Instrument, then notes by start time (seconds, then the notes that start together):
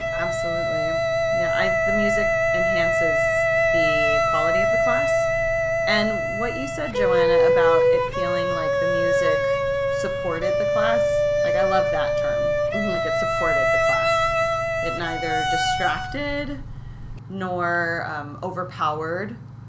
violin
0.00 E5
6.93 B4
8.12 C#5
10.40 D5
12.70 E5
15.02 F#5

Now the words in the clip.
Absolutely. Yeah, I the music enhances the quality of the class. And what you said, Joanna, about it feeling like the music supported the class, like I love that term. Mhm. Like it supported the class. It neither distracted nor um, overpowered